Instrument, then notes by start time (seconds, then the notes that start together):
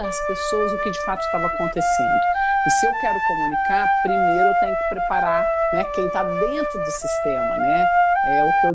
flute
0.02 D5
1.15 E5
1.75 F5
2.34 G5
2.92 A5
3.51 G5
4.07 F5
4.65 E5
4.95 F5
5.10 G5
5.25 E5
5.82 D5
7.01 E5
7.58 F5
8.14 G5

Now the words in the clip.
às pessoas o que de fato estava acontecendo. E se eu quero comunicar, primeiro eu tenho que preparar né, quem está dentro do sistema, né? É o que eu